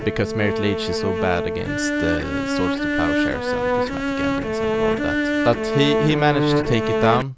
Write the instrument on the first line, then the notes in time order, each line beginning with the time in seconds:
cello
0.00 A3
1.65 D4
2.21 C#4
2.77 D4
3.32 B3
3.88 C#4
4.42 A3
4.97 D4
5.54 A3
6.11 D3
6.64 A3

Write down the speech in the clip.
because Marit Lage is so bad against uh, swords to plowshares and prismatic endings and all of that. But he he managed to take it down,